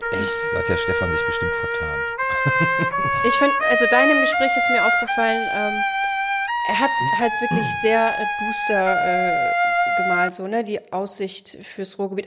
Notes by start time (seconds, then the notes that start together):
0.01 A#4
2.18 C5
2.91 C#5
3.59 D#5
4.32 F5
5.07 G5
6.48 A#5
7.21 G#5
8.85 F5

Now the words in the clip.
ich. Echt? Da hat der Stefan sich bestimmt vertan. Ich finde, also da in dem Gespräch ist mir aufgefallen, ähm, er hat halt wirklich sehr äh, duster äh, gemalt, so, ne, die Aussicht fürs Ruhrgebiet.